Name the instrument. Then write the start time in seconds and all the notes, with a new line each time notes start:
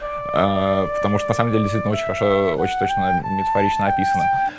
flute
0.00 D5
1.90 E5
2.56 F#5
2.88 G5
3.22 A5
3.85 G5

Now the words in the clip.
А, Потому что, на самом деле, действительно очень хорошо, очень точно метафорично описано.